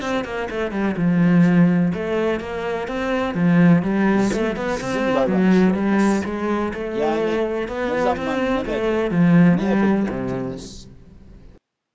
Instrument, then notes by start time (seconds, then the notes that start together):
cello
0.00 C4
0.24 A#3
0.50 A3
0.71 G3
0.96 F3
1.94 A3
2.40 A#3
2.87 C4
3.34 F3
3.82 G3
4.33 A3
4.56 B3
4.80 C4
5.27 F#3
5.74 G3
6.25 G#3
6.74 A3
7.68 B3
8.16 C4
8.65 A3
9.11 F3
9.58 G3
10.10 C3